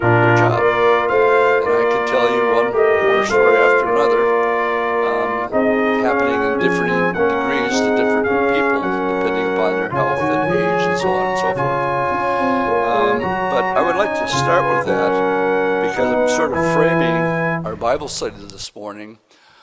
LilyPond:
<<
  \new Staff \with { instrumentName = "trumpet" } { \time 4/4 \tempo 4 = 109 ais'4 d''4 f''4 d''4~ | d''4 dis''4 f''4 d''4~ | d''2 dis''4 f''8 fis''8 | gis''4 fis''2 f''4 |
fis''2 gis''2 | ais''4 gis''2. | ais''4 gis''2 fis''4~ | fis''2 gis''2 | }
  \new Staff \with { instrumentName = "horn" } { \time 4/4 f'4 ais'4 c''4 ais'4~ | ais'2 c''4 ais'4~ | ais'2 gis'2~ | gis'4 ais'4 gis'2 |
ais'2 cis''2~ | cis''1~ | cis''2~ cis''8 b'8 ais'4~ | ais'4 b'2. | }
  \new Staff \with { instrumentName = "trombone" } { \time 4/4 d'4 f'2.~ | f'4 g'4 f'2~ | f'2 dis'4 cis'4~ | cis'8 c'8 cis'4 dis'4 cis'4~ |
cis'2 f'8 fis'8 gis'4 | fis'4 f'2. | fis'4. dis'8 f'4 cis'4~ | cis'4 dis'4 e'2 | }
  \new Staff \with { instrumentName = "tuba" } { \time 4/4 ais,4 ais4 a4 ais4~ | ais4 a8 g8 a4 ais4~ | ais2 c'4 cis'4 | f4 ais4 c'4 cis'4 |
fis2 cis8 dis8 f4 | fis4 cis4 cis'8 c'8 ais8 gis8 | fis4 cis'4 cis4 fis4~ | fis4 b4 e2 | }
>>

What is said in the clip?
their job. And I could tell you one horror story after another, um, happening in differing degrees to different people, depending upon their health and age and so on and so forth. Um, but I would like to start with that because I'm sort of framing our Bible study this morning